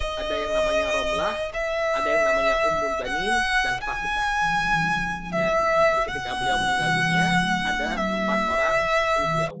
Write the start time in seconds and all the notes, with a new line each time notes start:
0.00 D#5
1.53 E5
3.04 F#5
3.80 G#5
5.32 E5
6.07 F#5
7.96 E5